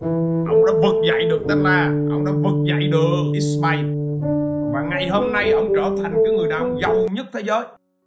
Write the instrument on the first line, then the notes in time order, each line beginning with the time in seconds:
tuba
0.01 E3
0.48 A3
1.45 D3
4.21 D4
4.91 C#4
5.17 B3
5.42 A3
5.67 G3
6.11 A3
6.58 B3
6.84 A3